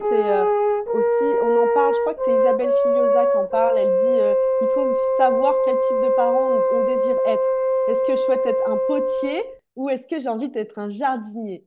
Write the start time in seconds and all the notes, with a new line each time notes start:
0.00 G#4
0.86 A#4
2.17 C5
2.60 C#5
3.50 C5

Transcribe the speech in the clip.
C'est euh, aussi, on en parle, je crois que c'est Isabelle Filiosa qui en parle. Elle dit euh, il faut savoir quel type de parent on, désire être. Est-ce que je souhaite être un potier ou est-ce que j'ai envie d'être un jardinier?